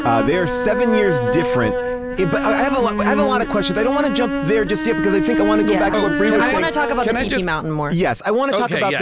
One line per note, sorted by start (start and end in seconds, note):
0.00 0.30 C#4
0.30 2.17 B3
2.17 2.78 C#4
2.78 3.41 G#3
3.45 4.67 C#4
4.67 5.91 D#4
5.91 6.54 D4
6.57 7.19 A#3